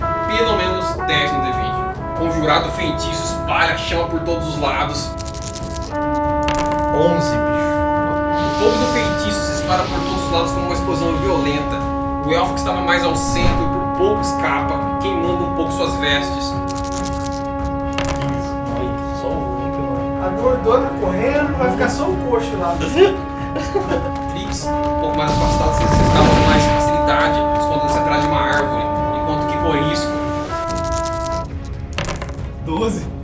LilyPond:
\new Staff \with { instrumentName = "trombone" } { \time 4/4 \tempo 4 = 61 e'4 fis'4 e'2~ | e'2 d'2~ | d'2 cis'2~ | cis'1~ |
cis'1~ | cis'1~ | cis'4 d'2.~ | d'2. e'4 | }